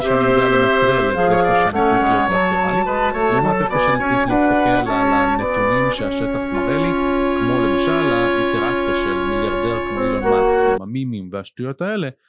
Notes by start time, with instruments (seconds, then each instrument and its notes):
0.00 bassoon C4, clarinet G4, oboe C5, flute E5
1.14 bassoon F3, clarinet G#4, flute F5
1.30 oboe C#5
1.43 oboe D5
1.71 bassoon A3, clarinet C#4, oboe C#5, flute F#5
2.00 bassoon G#3
2.28 bassoon F#3, clarinet F#4, flute A5
2.85 bassoon G#3, oboe B4
3.13 bassoon A3, oboe C#5
3.42 bassoon F#3, oboe A4
3.69 bassoon B3, oboe D5, flute G#5
3.98 bassoon C#4, oboe C#5
4.28 bassoon D4, oboe B4, flute F#5
4.84 bassoon C#4, oboe C#5, flute A5
5.38 bassoon B3, oboe D5, flute G#5
5.97 bassoon C#4, oboe C#5
6.51 clarinet F4
9.95 bassoon C4
10.19 bassoon A#3, clarinet F#4, flute F#5